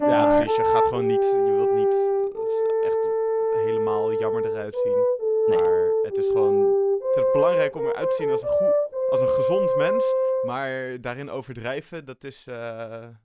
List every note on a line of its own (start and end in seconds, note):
0.00 0.45 D4
0.45 0.92 A4
0.93 2.34 G4
2.34 4.69 A4
4.72 5.19 B4
5.19 6.09 A4
6.09 7.00 G4
7.00 7.71 C5
7.75 7.98 A#4
7.99 8.19 C5
8.19 8.42 A4
8.42 8.89 D5
8.92 10.55 C5